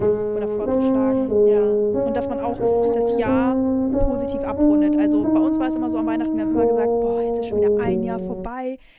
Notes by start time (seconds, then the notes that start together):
0.00 G#3
0.66 C4
1.29 G#3
1.93 C#4
2.60 A#3
3.25 C4
3.92 C#4
4.57 D4
5.24 D#4
6.55 A#3
7.51 G#3
7.84 F#3